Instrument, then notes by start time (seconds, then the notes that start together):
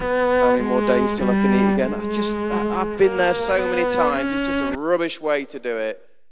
cello
0.00 B3
0.58 G#3
1.20 G3
1.81 G#3
2.98 A#3
3.55 B3
4.14 C#4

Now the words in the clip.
how many more days till i can eat again? That's just i've been there so many times. It's just a rubbish way to do it.